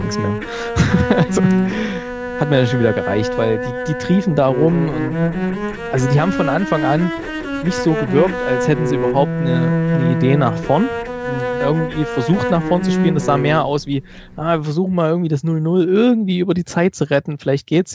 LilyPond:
\new Staff \with { instrumentName = "cello" } { \time 4/4 \tempo 4 = 141 gis4 ais4 b4 fis4 | b1~ | b2~ b8 b,8 cis8 dis8 | e8 fis8 gis8 ais8 b8 cis'4 dis'8~ |
dis'8 e'8 dis'8 cis'8 b8 a8 fis8 b8~ | b8 b,4 e2~ e8~ | e4 ais4 b2 | ais4 b8 dis8 fis4 b,4 | }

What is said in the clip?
nichts mehr. also, hat mir dann schon wieder gereicht, weil die, die triefen da rum und also die haben von Anfang an nicht so gewirkt, als hätten sie überhaupt eine, eine Idee nach vorn. Mhm. Irgendwie versucht nach vorn zu spielen. Das sah mehr aus wie, ah, wir versuchen mal irgendwie das 0-0 irgendwie über die Zeit zu retten, vielleicht geht's